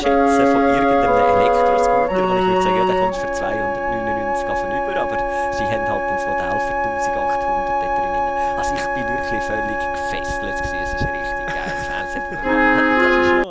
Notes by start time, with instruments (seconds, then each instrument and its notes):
0.00 bassoon C#4, clarinet G#4, oboe C#5, flute F5
1.05 bassoon B3
2.07 bassoon F#3, clarinet F#4, flute A#5
3.08 bassoon C#4, clarinet F4, flute G#5
12.41 bassoon C4, clarinet D#4, oboe G#4
12.96 clarinet F4